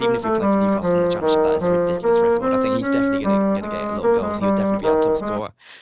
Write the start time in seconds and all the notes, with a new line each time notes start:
0.00 A#3
0.22 A3
0.40 G3
0.81 F3
1.20 D#3
1.60 F3
2.02 A#3
2.40 C4
2.80 C#4
3.23 G3
3.60 G#3
4.01 A#3
4.20 G#3
4.40 G3
4.81 D#3
5.20 G#3